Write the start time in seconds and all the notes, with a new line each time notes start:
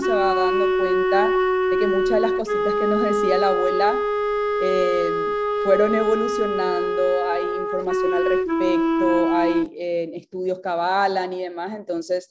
0.00 F#4
2.45 G#4
7.85 F#4
8.45 E4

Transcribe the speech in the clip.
se va dando cuenta de que muchas de las cositas que nos decía la abuela eh, fueron evolucionando, hay información al respecto, hay eh, estudios que avalan y demás, entonces